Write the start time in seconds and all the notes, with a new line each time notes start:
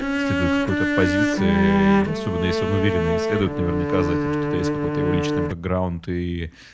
0.00 C#4
0.68 D4
1.36 G3
2.05 A3
3.43 D3